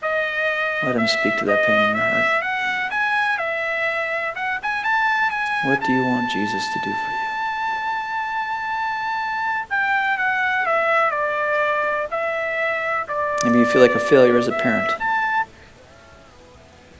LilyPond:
\new Staff \with { instrumentName = "trumpet" } { \time 4/4 \tempo 4 = 124 dis''2 e''4 dis''4 | e''4 fis''4 gis''4 e''4~ | e''4 fis''8 gis''8 a''4 gis''4 | a''1~ |
a''1 | g''4 fis''4 e''4 d''4~ | d''4 e''2 d''4~ | d''2 e''4 a''4 | }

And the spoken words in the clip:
Let him speak to that pain in your heart. What do you want Jesus to do for you? Maybe you feel like a failure as a parent.